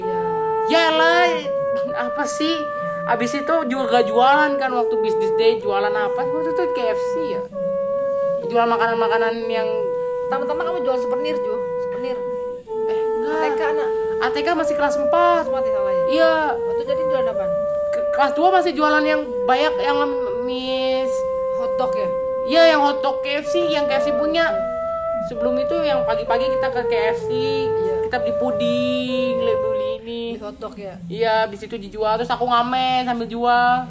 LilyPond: \new Staff \with { instrumentName = "horn" } { \time 4/4 \tempo 4 = 64 a'4 b'8 cis''8 d''2 | cis''4 a'4 b'2 | cis''4 ais'4 b'2~ | b'4. a'2 d''8~ |
d''8 c''4 ais'8 c''8 d''4. | c''8 b'4. c''2~ | c''4 d''4 e''4 d''4 | c''8 ais'8 a'4 d''4 c''4 | }